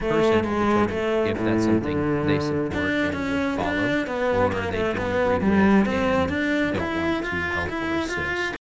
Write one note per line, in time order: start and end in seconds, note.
0.01 0.44 A3
0.44 0.89 G#3
0.89 1.34 A3
1.37 1.81 A2
1.81 2.71 D3
2.73 3.13 D4
3.13 3.58 C#4
3.63 4.06 D4
4.06 4.51 B3
4.52 4.73 A#3
4.73 4.95 A3
4.97 5.40 B3
5.40 5.85 G3
5.85 6.28 C4
6.28 6.73 D4
6.78 7.23 E4
7.23 7.68 F4
7.69 8.09 E4
8.09 8.54 F4